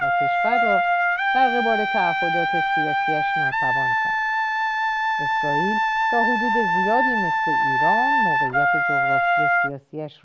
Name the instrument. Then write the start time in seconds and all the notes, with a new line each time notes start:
trumpet
0.00 F5
1.17 G5
3.51 A5
8.52 F5